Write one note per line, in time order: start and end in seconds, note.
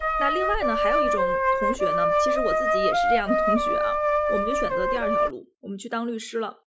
0.00 0.57 D#5
0.60 1.17 D5
1.17 1.75 C5
1.78 2.34 D5
2.34 2.92 D#5
2.92 3.21 F5
3.25 3.55 D#5
3.55 4.69 D5
4.69 4.98 C5
5.00 5.29 D5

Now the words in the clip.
那另外呢，还有一种同学呢，其实我自己也是这样的同学啊，我们就选择第二条路，我们去当律师了。